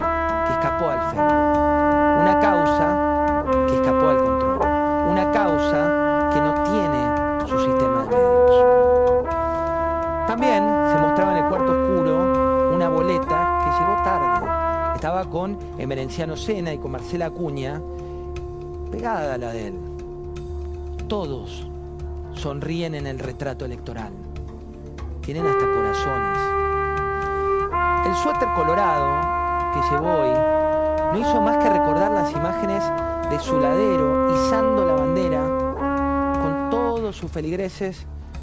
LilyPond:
\new Staff \with { instrumentName = "trombone" } { \time 4/4 \tempo 4 = 52 e'4 d'2 c'4 | d'2~ d'8 c'8 b4 | e'4 d'4 c'4. f'8~ | f'8 e'8 f'2.~ |
f'1~ | f'2 g'2 | f'2 dis'4 d'4 | e'4 c'2 cis'4 | }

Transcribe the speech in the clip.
que escapó al feudo, una causa que escapó al control, una causa que no tiene su sistema de medios. También se mostraba en el cuarto oscuro una boleta que llegó tarde. Estaba con Emerenciano Sena y con Marcela Acuña, pegada a la de él. Todos sonríen en el retrato electoral. Tienen hasta corazones. El suéter colorado que llevó hoy no hizo más que recordar las imágenes de su ladero izando la bandera con todos sus feligreses